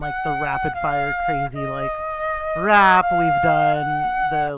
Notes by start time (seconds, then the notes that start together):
0.01 F#5
0.74 F5
1.53 D#5
3.01 F5
3.74 F#5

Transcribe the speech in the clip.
like the rapid fire crazy like rap, we've done the